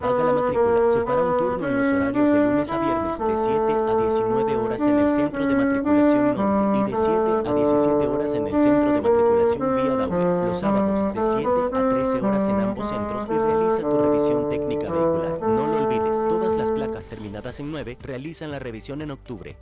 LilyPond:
\new Staff \with { instrumentName = "bassoon" } { \time 4/4 \tempo 4 = 113 b4 ais4 b4 cis'4 | d'4 e'4 a2~ | a4 d'4 cis'4 d'4 | g4 a4 d2 |
d'4 ais4 c'4 f4 | g4 a8 b8 c'4 g4 | gis4 a4 d2 | e4 a2. | }